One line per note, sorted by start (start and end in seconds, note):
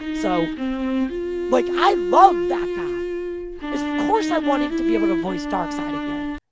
0.00 0.56 D#4
0.57 1.09 C4
1.09 3.59 F4
3.61 4.14 D4
4.14 4.42 D#4
4.42 4.70 D4
4.70 5.25 E4
5.28 6.38 D4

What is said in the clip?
So, like, I love that guy. Of course, I want him to be able to voice Darkseid again.